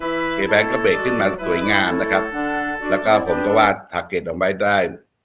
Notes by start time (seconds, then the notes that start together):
0.00 E3 E4 B4 E5
0.46 A3 A4 C#5
0.91 G#3 F#4 D5
1.16 F#3
1.37 G#3 E4 B4 E5
1.63 D5
1.73 E5
1.85 A3 A4 C#5
2.31 D3 D4 F#5
2.78 D4 F#4 D5
3.03 C4 E4
3.25 B3 D4 G4
3.48 A4